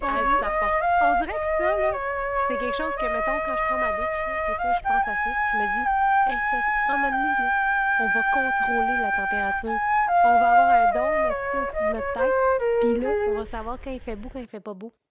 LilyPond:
\new Staff \with { instrumentName = "flute" } { \time 4/4 \tempo 4 = 143 cis''4 dis''4 f''4 dis''4~ | dis''8 cis''2~ cis''8 dis''4~ | dis''2. f''8 g''8 | gis''2 g''4 gis''4~ |
gis''4 g''2.~ | g''2. gis''4 | f''2 dis''4 cis''4 | dis''8 cis''8 c''4 ais'4 gis'4 | }